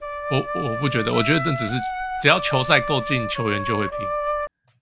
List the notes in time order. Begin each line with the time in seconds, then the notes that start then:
0.01 D5
1.12 E5
1.68 F#5
2.24 D5
3.34 C#5
3.90 D5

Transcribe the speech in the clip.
我我不觉得，我觉得那只是只要球赛够近，球员就会拼。